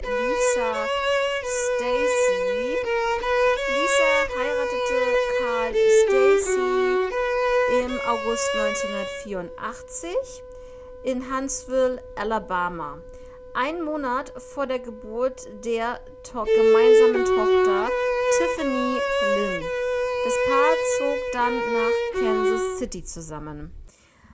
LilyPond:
\new Staff \with { instrumentName = "violin" } { \time 4/4 \tempo 4 = 84 b'4 cis''4 b'2 | ais'8 b'8 cis''4 b'2 | a'8 g'8 fis'4 b'4 cis''4~ | cis''4 b'2.~ |
b'1~ | b'2. a'4 | fis'4 b'4 cis''4. b'8~ | b'2 ais'4 fis'4 | }